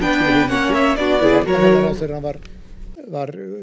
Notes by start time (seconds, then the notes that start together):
0.00 B3 D4 B4 G5
0.47 A#3 C#4 C#5 F#5
0.73 E5
0.95 B3 D4 F#4 D5
1.20 E4 G#4
1.44 F#3 F#4 A#4 C#5